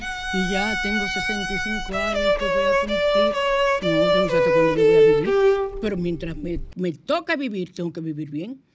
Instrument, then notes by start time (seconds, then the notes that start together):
violin
0.00 F#5
1.92 E5
2.14 D5
2.39 C#5
2.88 D5
3.33 C#5
3.82 D5
4.29 B4
4.76 A4
5.25 G4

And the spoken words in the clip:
y ya tengo 65 años que voy a cumplir. No, yo no sé hasta cuándo yo voy a vivir, pero mientras me, me toca vivir, tengo que vivir bien.